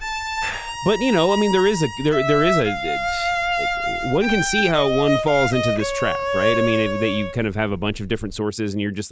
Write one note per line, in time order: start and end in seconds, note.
0.00 0.52 A5
0.52 2.10 A#5
2.11 2.64 E5
2.64 4.20 F5
4.20 4.72 G5
4.73 5.26 D#5
5.26 5.52 F5
5.52 5.78 D#5
5.79 7.37 C#5